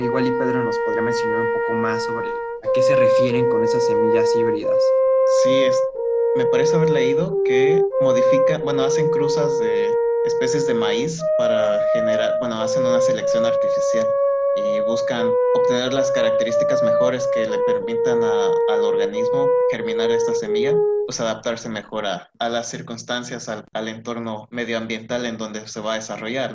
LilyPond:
\new Staff \with { instrumentName = "horn" } { \time 4/4 \tempo 4 = 91 ais'1 | c''4 ais'2 c''4~ | c''4 ais'2 g'4 | c''4 ais'2.~ |
ais'4 dis''2 c''4 | cis''2. b'4 | cis''4 d''4 cis''8 b'8 ais'4~ | ais'4 b'4 ais'4 gis'4 | }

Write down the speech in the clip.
Igual y Pedro nos podría mencionar un poco más sobre a qué se refieren con esas semillas híbridas. Sí, es, me parece haber leído que modifican, bueno, hacen cruzas de especies de maíz para generar, bueno, hacen una selección artificial y buscan obtener las características mejores que le permitan al organismo germinar esta semilla, pues adaptarse mejor a, las circunstancias, al, al, entorno medioambiental en donde se va a desarrollar,